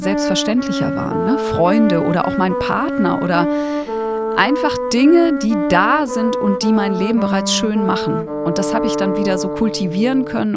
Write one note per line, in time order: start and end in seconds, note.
0.01 0.55 D4
0.55 1.09 C#4
1.09 1.63 A3
1.63 2.18 D4
2.19 2.46 C#4
2.46 2.74 B3
2.76 3.31 C#4
3.31 3.86 D4
3.86 4.40 A3
4.40 4.94 B3
4.94 5.47 C#4
5.47 6.03 D4
6.06 6.60 B3
6.60 7.15 A3
7.15 7.70 G3
7.73 8.24 A3
8.24 10.45 D3